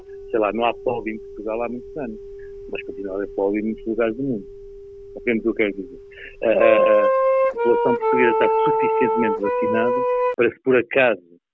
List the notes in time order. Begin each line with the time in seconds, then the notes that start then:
0.00 G4
6.58 C5
7.55 A#4
7.98 A4
9.41 B4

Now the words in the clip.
Sei lá, não há pódio em Portugal há muitos anos, mas continua a haver pódio em muitos lugares do mundo. Sabemos o que eu quero dizer. A, a, a população portuguesa está suficientemente vacinada para, se por acaso